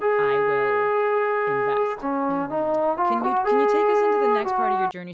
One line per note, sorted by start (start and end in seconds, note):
0.00 1.97 G#4
2.01 2.49 C#4
2.49 2.96 D#4
2.96 3.21 F4
3.22 3.44 F#4
3.44 4.43 G#4
4.44 4.91 F#4